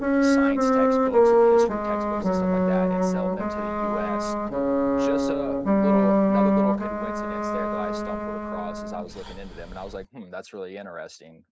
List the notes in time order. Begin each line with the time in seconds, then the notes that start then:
0.00 C#4
0.55 C4
1.12 A#3
1.68 G#3
2.23 F#3
3.39 G#3
4.50 C#3
5.64 G3
6.78 G#3